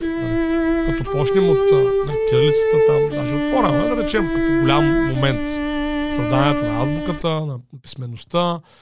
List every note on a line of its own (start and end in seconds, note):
0.00 1.04 E4
1.04 2.08 G4
2.09 3.10 A4
3.10 4.13 D4
4.15 5.13 E4
5.13 7.20 D4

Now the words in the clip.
Нали? Като почнем от нали, кирилицата там, даже от по-рано, да речем, като голям момент създанието на азбуката, на писмеността